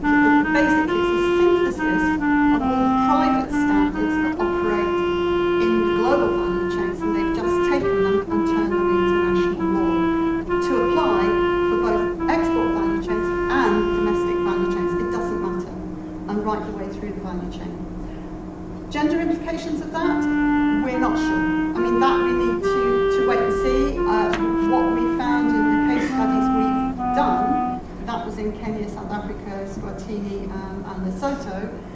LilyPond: \new Staff \with { instrumentName = "clarinet" } { \time 4/4 \tempo 4 = 69 d'8 dis'8 f'4 dis'8 d'8 c'4 | d'8 dis'8 f'2. | e'8 f'8 g'8 e'8 f'4 e'4 | f'2 e'4 f'4~ |
f'2 dis'2~ | dis'2. d'4 | dis'4 f'4 g'4. f'8 | e'4 d'4 c'4 b4 | }